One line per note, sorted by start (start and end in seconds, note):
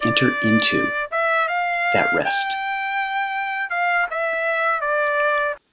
0.00 1.10 D5
1.11 1.47 E5
1.47 2.22 F5
2.24 3.70 G5
3.70 4.07 F5
4.10 4.80 E5
4.80 5.55 D5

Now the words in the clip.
enter into that rest.